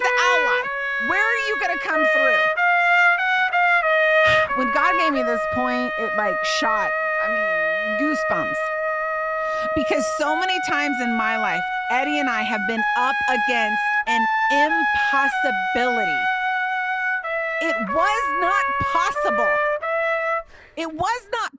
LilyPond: \new Staff \with { instrumentName = "trumpet" } { \time 4/4 \tempo 4 = 94 b'4 cis''2 dis''4 | f''4 fis''8 f''8 dis''4 cis''4 | dis''1~ | dis''1 |
fis''1 | gis''2 a''4 gis''4 | fis''2. e''4 | cis''2 d''4 e''4 | }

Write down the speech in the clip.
the ally? Where are you going to come through? When God gave me this point, it like shot, I mean, goosebumps. Because so many times in my life, Eddie and I have been up against an impossibility. It was not possible. It was not